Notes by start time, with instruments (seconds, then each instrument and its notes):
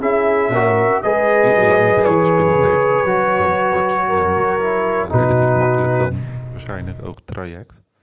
0.00 tuba C#4, trombone E4, horn G#4, trumpet E5
0.51 trombone F#4, horn A#4
1.02 tuba G#3, trombone G#4, horn B4, trumpet D#5
1.55 tuba F#3
2.04 tuba E3, trumpet C#5
2.54 tuba C#3
3.05 tuba F#3, trombone F#4
4.08 horn A#4
4.60 trombone E4
5.08 tuba B2, trombone D#4, horn F#4, trumpet B4